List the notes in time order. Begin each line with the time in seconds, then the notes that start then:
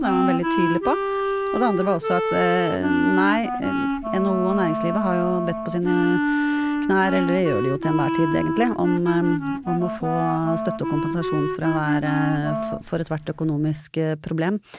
0.01 C4
0.40 E4
0.80 G4
2.01 A4
2.79 D4
3.40 B3
3.60 C#4
4.01 A3
5.82 D4
7.00 C#4
7.41 F#4
7.78 E4
8.79 D4
9.02 E4
9.19 D4
9.38 C#4
9.63 B3
9.78 A3
9.99 B3
10.41 A3
10.79 E4
11.17 F#4
11.60 E4
11.80 D4
12.00 C#4
12.40 A3